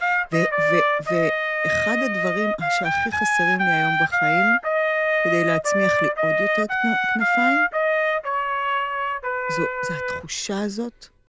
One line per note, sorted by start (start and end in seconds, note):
0.00 0.26 F5
0.31 0.51 D#5
0.51 1.02 D5
1.06 2.59 D#5
2.60 2.84 F5
2.84 3.10 G5
3.11 3.58 G#5
3.58 4.10 G5
4.11 4.62 F5
4.63 5.64 D#5
5.64 6.15 D5
6.16 6.67 D#5
6.68 7.19 F#5
7.19 7.71 F5
7.72 8.23 D#5
8.23 9.23 C#5
9.23 10.25 B4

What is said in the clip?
ו- ו- ואחד הדברים שהכי חסרים לי היום בחיים, כדי להצמיח לי עוד יותר כנ- כנפיים, זו, זו התחושה הזאת